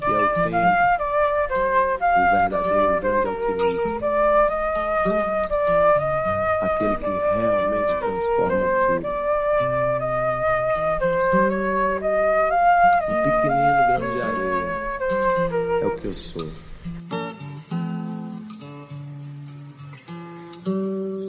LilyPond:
\new Staff \with { instrumentName = "flute" } { \time 4/4 \tempo 4 = 120 d''4 f''4 d''4 c''4 | f''4 d''4 c''8 ais'4. | d''4 dis''2 d''4 | dis''2 d''2 |
ais'4 c''4 d''2 | dis''2 c''4 cis''4 | dis''4 f''4 dis''4 f''4 | cis''2 c''4 ais'4 | }